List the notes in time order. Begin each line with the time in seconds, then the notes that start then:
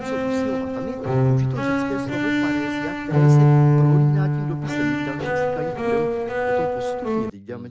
0.00 C4
1.05 C3
1.56 C#4
2.08 D4
3.11 D3
4.68 D4
5.24 B3
5.77 A#3
6.28 B3
7.04 A3